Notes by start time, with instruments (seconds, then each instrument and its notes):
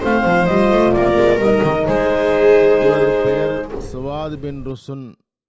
0.00 double bass A3, horn C4, viola C5, clarinet F5
0.24 double bass F3
0.46 double bass G3, horn F4, clarinet D#5
0.71 double bass A3
0.92 double bass A#3, viola A#4, clarinet D5
1.16 double bass G#3
1.38 double bass G3, horn D#4, clarinet D#5
1.63 double bass D#3
1.86 double bass G#3, viola G#4, clarinet C5